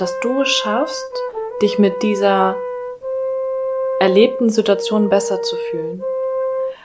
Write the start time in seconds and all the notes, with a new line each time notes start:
0.00 C5
1.10 B4
1.33 A4
1.50 B4
3.01 C5
4.53 A#4
5.99 C5